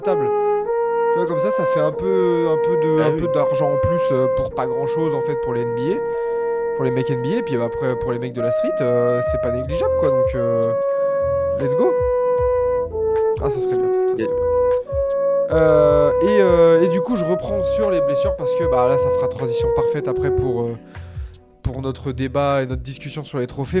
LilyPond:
\new Staff \with { instrumentName = "horn" } { \time 4/4 \tempo 4 = 93 gis'4 ais'4 c''4 ais'4~ | ais'4 c''2 ais'4~ | ais'1~ | ais'4 dis''2 c''4 |
cis''2 b'2 | a'8. gis'16 fis'4 b'4 cis''4 | b'2~ b'8 dis''8 cis''4~ | cis''8 b'4. ais'4 fis'4 | }